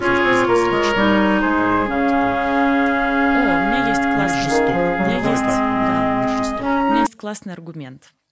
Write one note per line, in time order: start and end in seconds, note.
0.00 0.23 C#4
0.00 0.94 F4
0.00 0.47 G#4
0.00 1.40 C#5
0.23 0.47 C4
0.47 0.70 A#3
0.47 1.41 A#4
0.70 0.94 G#3
0.95 1.42 G3
0.95 1.86 D#4
1.40 1.88 G#3
1.40 7.06 G#4
1.40 1.88 C5
1.86 4.48 C#3
1.86 5.16 C#4
1.86 5.20 F5
4.49 4.72 D#3
4.72 4.96 F3
4.97 5.21 F#3
5.21 6.59 G#3
5.21 6.58 C4
5.21 6.62 D#5
6.58 6.82 C#4
6.58 7.06 C#4
6.58 7.06 A#5
6.87 7.06 D#4